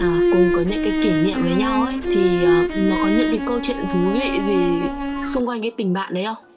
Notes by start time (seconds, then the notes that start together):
0.00 F4
0.68 D#4
1.32 C4
2.04 F4
2.69 D#4
3.36 C#4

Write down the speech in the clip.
à, cùng có những cái kỷ niệm với nhau ấy thì uh, nó có những cái câu chuyện thú vị gì xung quanh cái tình bạn đấy không?